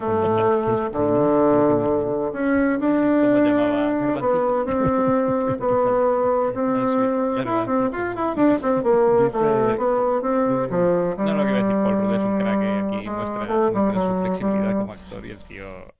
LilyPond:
\new Staff \with { instrumentName = "bassoon" } { \time 4/4 \tempo 4 = 129 a2 d2~ | d4 cis'4 d'2~ | d'4 b4 c'2 | b2 c'2 |
e'8 c'8 f'8 e'8 d'8 c'8 ais4 | a4 b4 c'4 f4 | g1 | gis4 a8 g8 fis4 g4 | }